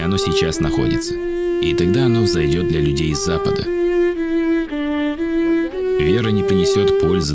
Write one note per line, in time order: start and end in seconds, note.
0.00 0.52 G4
0.54 1.05 E4
1.05 3.10 F4
3.10 3.62 G4
3.64 4.15 F4
4.15 4.67 E4
4.70 5.17 D4
5.17 5.69 E4
5.72 6.22 F#4
6.22 7.24 G4